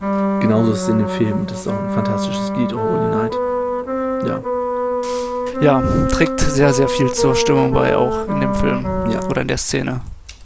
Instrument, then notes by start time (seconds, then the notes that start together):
bassoon
0.01 G3
0.54 F#3
1.66 G3
2.74 A3
3.29 B3
3.85 C4
4.42 B3
5.52 C4
6.59 B3
7.16 A#3
7.69 A3
8.26 G3
8.82 F#3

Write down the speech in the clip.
genauso ist es in dem Film. Und das ist auch ein fantastisches Lied, Oh Holy Night. Ja, ja, trägt sehr, sehr viel zur Stimmung bei, auch in dem Film ja. oder in der Szene.